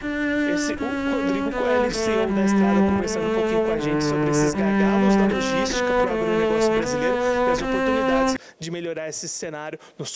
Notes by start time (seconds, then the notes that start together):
0.01 D4
0.78 C#4
1.52 B3
1.93 A3
2.28 G3
3.03 A3
3.78 D3
4.54 G3
5.32 C4
5.72 B3
6.08 A3
6.83 B3
7.59 C4